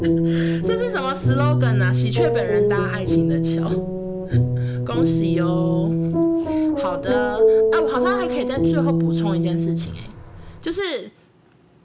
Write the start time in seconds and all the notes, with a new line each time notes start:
0.00 E3
0.62 F#3
1.23 B2
2.16 A#3
2.47 G#3
2.74 F#3
3.06 E3
3.69 F#3
4.32 B2
4.94 E3
6.13 E4
6.45 D#4
6.72 C#4
7.07 B3
7.36 A3
7.94 B3
8.56 E3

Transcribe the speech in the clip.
这是什么 slogan 啊？喜鹊本人搭爱情的桥，恭喜哟！好的，哎、啊，我好像还可以在最后补充一件事情、欸，诶，就是